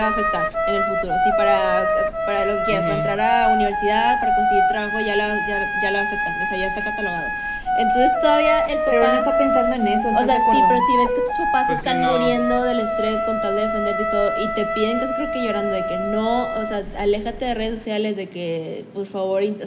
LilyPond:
\new Staff \with { instrumentName = "flute" } { \time 4/4 \tempo 4 = 114 dis''4 e''4 fis''8 e''8 dis''4 | e''2 fis''4 gis''4 | fis''4 gis''2.~ | gis''2~ gis''8 fis''4 e''8~ |
e''8 dis''4 e''4 fis''8 gis''8 a''8~ | a''8 b''8 b'8 gis''4 fis''8 e''8 dis''8 | e''1~ | e''1 | }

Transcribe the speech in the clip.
va a afectar en el futuro, sí, para, para lo que quieras, para Ujú. entrar a universidad, para conseguir trabajo, ya la, ya, ya le va a afectar, o sea, ya está catalogado. Entonces todavía el papá... pero él no está pensando en eso, O ¿estás sea, sí, pero si ves que tus papás Pues están no. muriendo del estrés con tal de defenderte y todo, y te piden casi creo que llorando de que no, o sea, aléjate de redes sociales, de que por favor, o